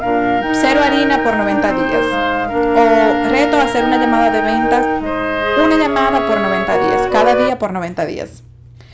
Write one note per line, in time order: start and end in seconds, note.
0.00 0.43 A#2
0.00 0.42 D4
0.00 1.68 A#4
0.00 0.41 F5
0.41 2.49 D#4
0.41 0.84 D#4
0.41 2.08 G5
0.85 1.25 D#3
1.25 1.46 D#4
1.50 1.66 D4
1.66 1.87 C4
1.66 2.48 C5
1.90 2.11 A#3
2.10 2.52 G#3
2.10 3.76 F5
2.48 3.76 A#3
2.48 3.74 D4
2.48 4.98 A#4
3.76 4.59 D#4
3.76 5.42 D#4
3.76 5.00 G5
4.59 5.00 D#3
5.00 5.81 G#3
5.00 5.85 C5
5.00 5.84 D#5
5.42 6.67 G#4
5.81 6.65 C#4
5.81 7.10 C#5
5.88 6.67 E5
6.67 7.08 A#3
6.67 7.50 F#4
6.67 7.09 F#5
7.08 7.50 B3
7.08 7.50 B4
7.08 7.50 D5